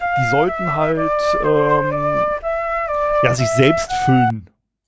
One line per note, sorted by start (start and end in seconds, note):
0.00 0.47 F5
0.47 0.95 E5
0.96 1.43 D5
1.43 1.91 C5
1.91 2.39 D5
2.42 2.87 E5
2.87 3.35 D5
3.38 3.86 E5
3.87 4.30 F#5